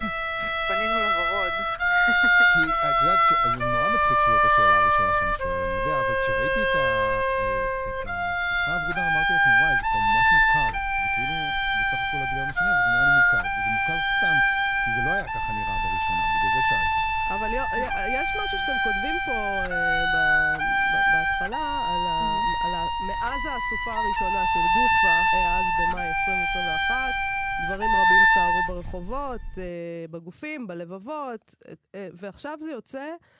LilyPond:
\new Staff \with { instrumentName = "oboe" } { \time 4/4 \tempo 4 = 67 e''2 f''4 e''4 | d''2 c''2~ | c''4 f''4 g''4 a''4 | g''2 f''4 g''4~ |
g''4 a''2. | g''2 fis''4 g''4 | ais''2 b''8. ais''16 a''4~ | a''4 g''2 a''4 | }